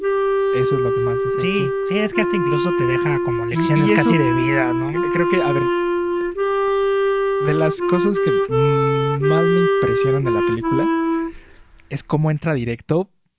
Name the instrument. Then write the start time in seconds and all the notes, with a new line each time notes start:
clarinet
0.00 G4
2.12 F4
3.52 E4
4.92 F4
6.35 G4
7.77 F4
8.12 G4
8.48 A4
9.20 G4
10.22 F4
10.59 E4